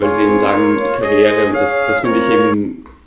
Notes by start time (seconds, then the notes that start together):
0.00 C#4 F4 G#4 C#5
0.26 C4
0.50 A#3 A#4
0.76 C#5
1.00 G#3 G#4 D#5
1.27 C5
1.50 C#4 C#5 F5
2.01 C4 F4 A#4 C#5
2.29 A#3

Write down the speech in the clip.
Weil Sie eben sagen, Karriere, und das, das finde ich eben